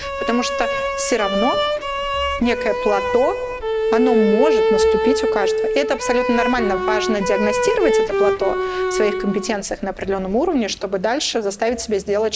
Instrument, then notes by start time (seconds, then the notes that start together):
violin
0.00 C#5
1.18 D5
1.81 C#5
2.42 B4
3.60 A4
5.98 B4
6.57 F#4
7.19 B4
7.79 A4
8.10 G4
8.39 F#4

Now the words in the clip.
Потому что все равно некое плато, оно может наступить у каждого. И это абсолютно нормально. Важно диагностировать это плато в своих компетенциях на определенном уровне, чтобы дальше заставить себя сделать